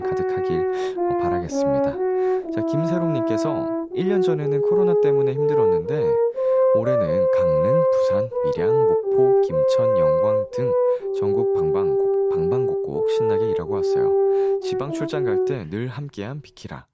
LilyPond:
\new Staff \with { instrumentName = "horn" } { \time 4/4 \tempo 4 = 123 fis'2 f'4 cis'4 | fis'4 e'2. | fis'4 gis'2 a'4 | ais'4 c''4 d''8 c''4.~ |
c''4 b'8 a'4 g'4 c''8~ | c''4. b'4 g'4.~ | g'2~ g'8 a'4. | g'2 fis'8 e'8 fis'4 | }